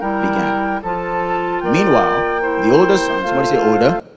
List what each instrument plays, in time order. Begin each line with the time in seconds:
0.00 bassoon G3, clarinet E4, oboe A#4, flute G5
0.82 bassoon F3, clarinet F4, oboe A4, flute A5
1.60 bassoon A#3, oboe D5, flute G5
2.41 clarinet E4, oboe C5
3.21 bassoon A3, clarinet F4, flute F5